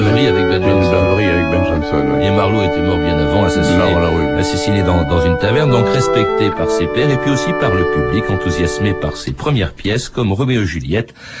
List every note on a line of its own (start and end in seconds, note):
0.00 0.31 D4
0.00 1.19 F#4
0.00 0.60 A4
0.00 0.59 F#5
0.31 0.60 C#4
0.60 1.21 B3
0.60 1.18 D5
0.60 1.79 G#5
1.18 1.51 C#4
1.18 1.78 E4
1.18 1.77 C#5
1.51 4.76 D4
1.78 5.63 D4
1.78 5.05 A4
1.78 5.66 F#5
4.76 5.06 C#4
5.06 5.36 B3
5.06 6.25 B4
5.39 5.68 A3
5.63 5.97 G3
5.63 6.52 G4
5.63 6.55 E5
5.97 6.25 E3
6.25 6.85 A3
6.25 9.22 A4
6.54 6.83 E4
6.54 9.23 D5
6.83 9.23 D3
6.83 9.21 F#4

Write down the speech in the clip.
beuverie avec Ben D'une Jonson. beuverie avec Ben Jonson, oui. Et Marlowe était mort bien avant, assassiné, oui. assassiné dans, dans une taverne, donc respecté par ses pairs et puis aussi par le public, enthousiasmé par ses premières pièces comme Roméo et Juliette,